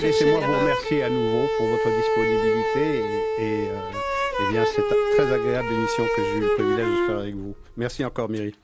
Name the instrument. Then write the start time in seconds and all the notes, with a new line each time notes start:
violin
0.00 A4
0.41 B4
0.83 A4
3.92 C#5
4.32 B4
4.53 A4
4.73 G#4
5.59 A#4
6.40 G#4
6.59 F#4
6.81 F4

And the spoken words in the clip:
Laissez-moi vous remercier à nouveau pour votre disponibilité et, et, euh, et bien cette très agréable émission que j'ai eu le privilège de faire avec vous. Merci encore, Myri.